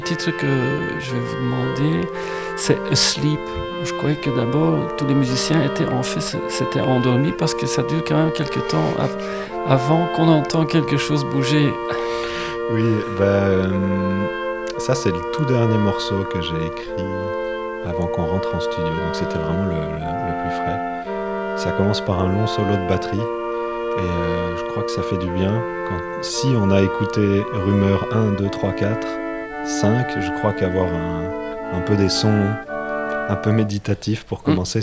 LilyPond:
<<
  \new Staff \with { instrumentName = "flute" } { \time 4/4 \tempo 4 = 57 c''1 | d''4 dis''4 c''4 d''4~ | d''8 dis''8 f''4 d''2~ | d''4 c''4 d''2 |
c''4 d''4 e''4 f''4 | e''4 f''4 d''2 | c''4 d''2 e''4 | fis''4 e''2 d''4 | }
  \new Staff \with { instrumentName = "oboe" } { \time 4/4 a'4 ais'4 a'8 ais'8 c''4~ | c''8 ais'4. c''4 ais'4~ | ais'4 c''4 ais'2~ | ais'4 c''4 ais'2 |
c''4 ais'2 a'4 | ais'4 c''4 ais'2 | a'4 ais'4 b'4 a'4~ | a'4.~ a'16 b'16 a'8 g'8 fis'4 | }
  \new Staff \with { instrumentName = "clarinet" } { \time 4/4 f'4 g'2 f'4~ | f'4 g'4 f'2 | g'4 f'2.~ | f'1~ |
f'2 g'4 c'4 | g'4 f'2.~ | f'2 fis'4 e'4 | d'2 cis'4 a4 | }
  \new Staff \with { instrumentName = "bassoon" } { \time 4/4 f4. e8 f8 g8 a8 f8 | ais8 a8 g4 a4 ais4 | a8 g8 a4 ais2~ | ais4 a4 ais2 |
a4 ais4 g4 f4 | g4 a4 ais2 | f4 ais4 b4 cis'4 | d'4 a4 a,4 d4 | }
>>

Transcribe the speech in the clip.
titre que je vais vous demander, c'est Asleep. Je croyais que d'abord, tous les musiciens étaient en fait, s'étaient endormis parce que ça dure quand même quelques temps av- avant qu'on entend quelque chose bouger. Oui, bah, euh, ça, c'est le tout dernier morceau que j'ai écrit avant qu'on rentre en studio. Donc, c'était vraiment le, le- le plus frais. Ça commence par un long solo de batterie. Et euh, je crois que ça fait du bien. Quand, si on a écouté Rumeur 1, 2, 3, 4, 5, je crois qu'avoir un, un peu des sons un peu méditatifs pour commencer,